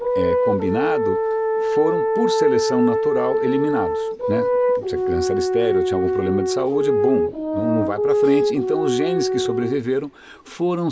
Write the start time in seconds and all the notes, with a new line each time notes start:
0.00 B4
0.59 A4
4.19 B4
4.82 F#4
6.68 G#4
7.32 D#4
7.93 G#4
8.55 F#4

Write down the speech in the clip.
é, combinado, foram, por seleção natural, eliminados. Né? se a criança era estéreo, tinha algum problema de saúde, bom, não, não vai para frente. Então, os genes que sobreviveram foram